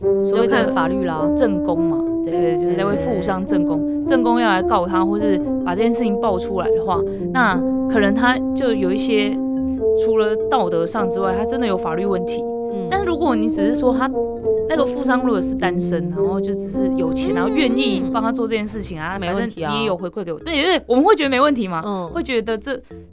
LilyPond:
\new Staff \with { instrumentName = "tuba" } { \time 4/4 \tempo 4 = 104 g4 c'4 d'4 e'4 | f'4 cis'4 d'4 e'4 | f'8 e'8 d'8 c'8 ais4. a8 | g8 f8 c'2.~ |
c'4 a2 ais4~ | ais2. dis'8 d'8 | c'8 ais8 a8 b8 c'4 f4 | g4 c'2. | }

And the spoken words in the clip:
所谓的法律啦，正宫嘛，对对，就是在为富商正宫，正宫要来告他，或是把这件事情爆出来的话，那可能他就有一些除了道德上之外，他真的有法律问题。嗯，但是如果你只是说他。那个富商如果是单身，然后就只是有钱，然后愿意帮他做这件事情啊，没问题啊，你也有回馈给我，对，因为我们会觉得没问题嘛，嗯，会觉得这